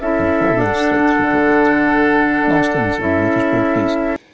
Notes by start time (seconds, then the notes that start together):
0.00 C#4 E4 A4 E5
0.55 D4 F#5
1.21 D3
2.40 D4
2.99 C#4 E4 E5